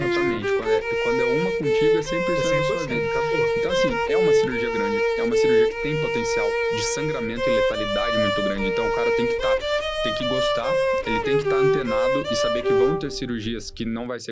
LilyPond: \new Staff \with { instrumentName = "violin" } { \time 4/4 \tempo 4 = 147 f'4 g'8 a'8 ais'2 | a'4 c''2 ais'4~ | ais'4 c''8 ais'8 a'4 ais'4~ | ais'4 a'4 ais'2~ |
ais'2 c''4 d''4~ | d''4 ais'2 c''8 d''8 | dis''4 d''4 c''4 ais'8 gis'8 | g'4 c''4 d''4 g'4 | }